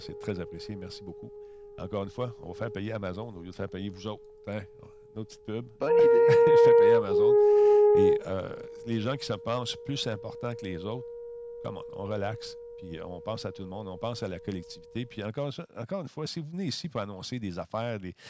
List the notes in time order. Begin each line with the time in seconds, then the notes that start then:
0.00 G#4
5.86 A#4
7.07 G#4
8.19 A#4